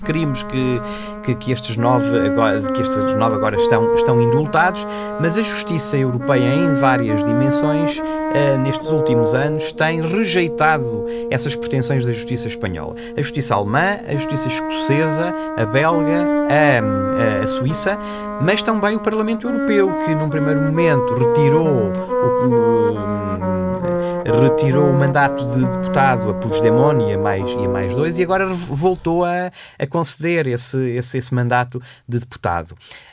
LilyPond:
\new Staff \with { instrumentName = "bassoon" } { \time 4/4 \tempo 4 = 68 gis2 cis'4 c'4 | ais4 gis2 cis'4 | d'4 dis'4 dis4 ais4~ | ais1 |
dis'2 d'4 c'4 | gis2 cis'8 dis'8 cis'8 b8 | ais8 fis8 b8 ais8 gis8 fis8 f8 dis8 | f8 cis8 fis4 dis4 b,4 | }